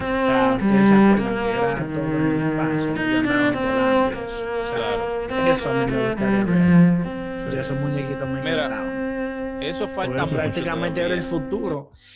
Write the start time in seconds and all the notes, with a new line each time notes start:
0.00 C4
0.60 G3
1.17 A#3
1.79 D#3
2.95 D#4
3.24 D4
3.53 C4
4.13 A#3
5.29 C4
5.58 A#3
5.90 A3
6.16 G3
6.45 F3
7.04 C4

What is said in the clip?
O sea, ustedes se acuerdan que era todo en el espacio, que ellos andaban volando y eso. O sea, Claro. eso a mí me gustaría verlo. Sí. Yo esos muñequitos me Mira, encantaban. Eso falta Porque mucho prácticamente era todavía. el futuro.